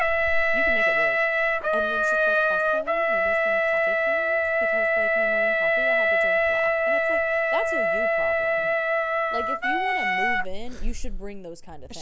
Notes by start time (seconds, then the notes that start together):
0.00 E5
1.63 D#5
2.86 E5
9.62 F#5